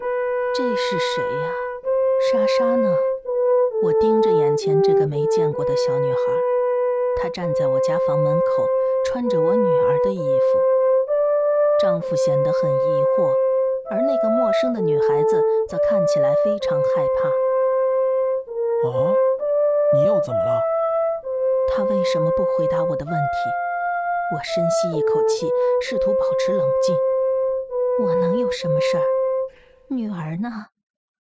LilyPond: \new Staff \with { instrumentName = "horn" } { \time 4/4 \tempo 4 = 65 b'2 c''4. b'8 | a'4 g'8 a'8 b'2 | c''2 b'4 c''4 | d''4 c''2 e''4 |
a'4 d''4 c''2 | ais'8 c''8 d''4 e''4 c''4~ | c''4 f''4. e''8 a'8 b'8 | c''2 b'4 c''4 | }